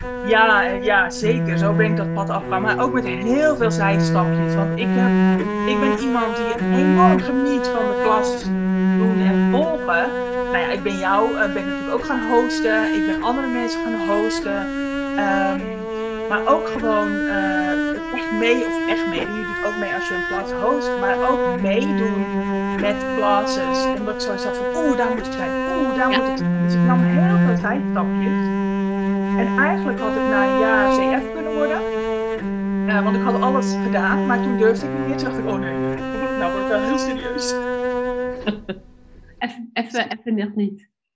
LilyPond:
\new Staff \with { instrumentName = "cello" } { \time 4/4 \tempo 4 = 50 b4 e4 b,4 e4 | fis8 gis8 ais8 fis8 b4 fis4 | b4 cis'4 dis'4 e'4 | cis'4 a4 d'4 e'4 |
f'4 b4 g4 c'4 | b4 c'4 f4 g4~ | g4 c'4 a4 g4~ | g4 c4 c'4 b4 | }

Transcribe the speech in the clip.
Ja, ja, zeker. Zo ben ik dat pad afgegaan. Maar ook met heel veel zijstapjes. Want ik, heb, ik ben iemand die enorm geniet van de klassen doen en volgen. Nou ja, ik ben jou, uh, ben ik natuurlijk ook gaan hosten. Ik ben andere mensen gaan hosten. Um, maar ook gewoon uh, echt mee, of echt meedoen. Je doet ook mee als je een plaats host, maar ook meedoen met classes. Omdat ik zoiets had van, oeh, daar moet ik zijn, oeh, daar moet ik zijn. Dus ik nam heel veel zijstapjes. En eigenlijk had ik na een jaar CF kunnen worden. Uh, want ik had alles gedaan, maar toen durfde ik niet meer. Toen dacht ik, oh nee, nou wordt het wel heel serieus. even, even, even nog niet.